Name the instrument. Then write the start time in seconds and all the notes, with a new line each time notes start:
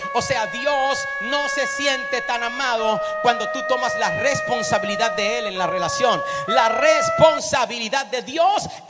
trumpet
0.00 C#5
2.77 D#5
5.55 C#5
6.47 E5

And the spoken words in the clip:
O sea, Dios no se siente tan amado cuando tú tomas la responsabilidad de Él en la relación. La responsabilidad de Dios